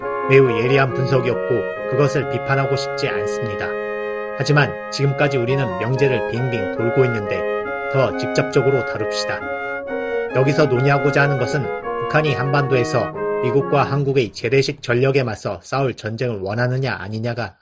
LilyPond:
<<
  \new Staff \with { instrumentName = "trumpet" } { \time 4/4 \tempo 4 = 137 cis''2. dis''4~ | dis''4 f''2 dis''4~ | dis''2.~ dis''8 f''8~ | f''8 ais''4 gis''4 fis''4 f''8~ |
f''8 dis''4 f''4 fis''4 f''8~ | f''8 dis''4 f''4 fis''4 gis''8 | fis''8 f''4 fis''4 f''8 cis''4 | dis''8 cis''8 dis''4 c''4 cis''4 | }
  \new Staff \with { instrumentName = "horn" } { \time 4/4 gis'4 ais'8 c''8 cis''2 | c''4 cis''2 c''4~ | c''2.~ c''8 cis''8~ | cis''4. c''4 cis''4.~ |
cis''8 c''4 cis''4 dis''4 cis''8~ | cis''8 c''4 cis''2 dis''8~ | dis''8 cis''2 b'8 ais'4~ | ais'2 gis'2 | }
  \new Staff \with { instrumentName = "trombone" } { \time 4/4 f'4. fis'8 gis'4 ais'4 | gis'1~ | gis'1~ | gis'8 fis'8 f'8 dis'4 ais'4 gis'8~ |
gis'1~ | gis'2~ gis'8 ais'4 gis'8~ | gis'4. fis'8 gis'4 f'4 | fis'2 dis'4 cis'4 | }
  \new Staff \with { instrumentName = "tuba" } { \time 4/4 cis'8 c'8 ais4 f4 fis4 | gis4 cis2 gis4~ | gis2.~ gis8 cis8~ | cis8 fis4 gis4 ais8 c'8 cis'8~ |
cis'8 gis4 cis'4 c'4 cis'8~ | cis'8 gis4 cis'4 c'8 ais8 c'8~ | c'8 cis'8 c'8 ais8 c'16 fis16 gis8 ais4 | fis4 dis4 gis4 f4 | }
>>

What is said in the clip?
매우 예리한 분석이었고 그것을 비판하고 싶지 않습니다. 하지만 지금까지 우리는 명제를 빙빙 돌고 있는데 더 직접적으로 다룹시다. 여기서 논의하고자 하는 것은 북한이 한반도에서 미국과 한국의 재래식 전력에 맞서 싸울 전쟁을 원하느냐 아니냐가